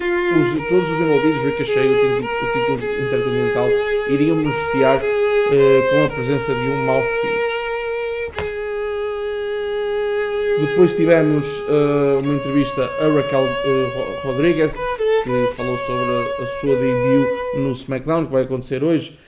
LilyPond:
\new Staff \with { instrumentName = "violin" } { \time 4/4 \tempo 4 = 108 f'4 ais'2 gis'4 | ais'4 gis'2. | ais'4 gis'4 c''4 ais'4~ | ais'2. gis'4~ |
gis'1~ | gis'2 cis''2~ | cis''2~ cis''8 b'8 a'8 b'8 | cis''2 b'2 | }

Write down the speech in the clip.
os, todos os envolvidos, Ricochet, o título, o título intercontinental, iriam beneficiar uh, com a presença de um mouthpiece. Depois tivemos uh, uma entrevista a Raquel uh, Rodrigues, que falou sobre a, sua debut no SmackDown, que vai acontecer hoje.